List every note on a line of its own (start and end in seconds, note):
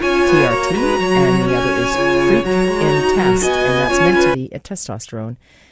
0.00 0.26 C#4
0.00 0.48 F4
0.00 0.73 C#5
0.00 0.50 G#5
0.26 0.49 B3
0.48 0.73 A#3
0.48 1.93 F#4
0.48 1.47 A#5
0.76 0.99 G#3
0.76 0.99 B4
0.99 1.45 F#3
0.99 3.15 C#5
1.45 1.93 C#4
1.45 2.44 G#5
1.96 2.44 C#3
1.96 2.43 F4
2.43 2.67 F#3
2.43 3.87 F#4
2.43 3.41 A#5
2.67 2.92 G#3
2.92 3.16 D#4
3.15 3.41 F#3
3.15 3.40 A#4
3.41 3.91 B3
3.41 3.88 D#5
3.41 4.35 G#5
3.87 4.35 C#4
3.87 4.35 F4
3.87 4.12 C#5
4.15 4.35 B4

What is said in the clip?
TRT, and the other is Freak in test, and that's meant to be a testosterone